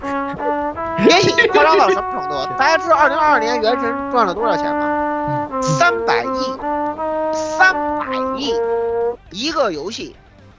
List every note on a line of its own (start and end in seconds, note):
0.01 0.38 C#4
0.39 0.75 D4
0.75 1.47 E4
1.47 2.92 F#4
2.92 3.27 E4
3.27 3.64 D4
3.64 4.37 C#4
4.40 5.49 D4
5.49 5.85 C4
5.85 6.21 A#3
6.21 6.58 C4
6.61 6.96 D4
6.96 7.69 D#4
7.71 8.05 D4
8.05 8.41 C4
8.44 9.15 A#3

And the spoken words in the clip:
电信 夸张到什么程度？大家知道二零二二年原神赚了多少钱吗？三百亿，三百亿，一个游戏